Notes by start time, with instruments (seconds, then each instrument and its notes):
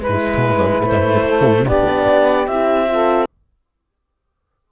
0.00 cello G#3, horn E4, clarinet B4, saxophone B4
0.83 cello A3, clarinet C5
1.27 saxophone A4
1.65 cello B3, horn D4, saxophone G4, clarinet D5
2.46 cello C4, horn E4, clarinet E5
2.87 horn F4, saxophone A4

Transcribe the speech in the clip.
för musikalen och därför vill hålla på det.